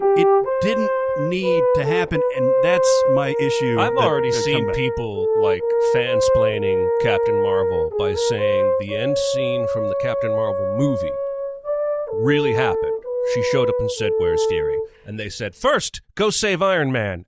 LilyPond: \new Staff \with { instrumentName = "horn" } { \time 4/4 \tempo 4 = 129 g'4 c''2 b'4 | a'8 b'8 c''2 ais'4~ | ais'2. a'4 | ais'4 c''4 ais'2~ |
ais'4 gis'8 ais'8 c''4 cis''4~ | cis''1~ | cis''4 d''4 a'2 | b'2 a'2 | }